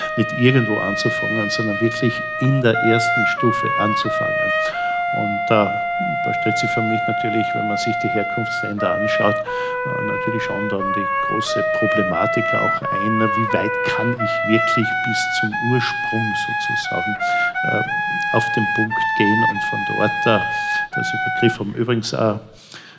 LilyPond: \new Staff \with { instrumentName = "trumpet" } { \time 4/4 \tempo 4 = 89 dis''1 | f''4 cis''4 dis''4 f''4~ | f''1~ | f''4 dis''4 b'2 |
cis''4 dis''4 e''4 cis''4 | b'4 e''4 fis''4 gis''4~ | gis''4 fis''8 f''8 fis''8 gis''4. | a''4 gis''2 fis''4 | }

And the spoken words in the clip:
nicht irgendwo anzufangen, sondern wirklich in der ersten Stufe anzufangen. Und da, da stellt sich für mich natürlich, wenn man sich die Herkunftsländer anschaut, äh, natürlich schon dann die große Problematik auch ein, wie weit kann ich wirklich bis zum Ursprung sozusagen äh, auf den Punkt gehen und von dort äh, das Übergriff haben. Übrigens ein